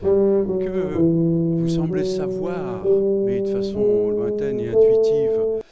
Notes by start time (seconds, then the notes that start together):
0.03 G3
0.47 F#3
0.94 E3
1.88 F#3
2.83 G3
3.73 G#3
4.71 A3